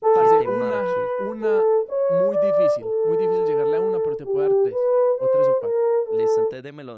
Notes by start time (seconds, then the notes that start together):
0.02 A4
0.44 B4
1.40 A4
1.89 C#5
2.32 D5
2.81 A4
4.24 G4
4.71 B4
5.18 C5
5.61 A#4
6.06 A4